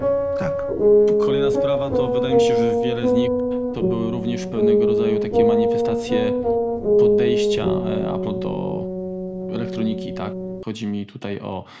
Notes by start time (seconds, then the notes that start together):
0.00 C#4
0.78 G#3
1.53 C#4
1.91 B3
2.29 A#3
3.01 B3
3.80 F#3
4.55 G#3
5.32 A#3
6.08 B3
6.43 A#3
6.84 G#3
7.63 F#3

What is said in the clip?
Tak. Kolejna sprawa to wydaje mi się, że wiele z nich to były również pewnego rodzaju takie manifestacje podejścia Apple do elektroniki, tak? Chodzi mi tutaj o,